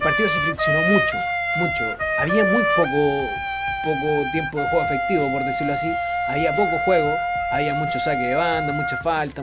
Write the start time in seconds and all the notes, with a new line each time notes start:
0.00 D5
0.58 D#5
1.11 F5
1.98 D#5
2.28 D5
2.83 G5
4.56 F5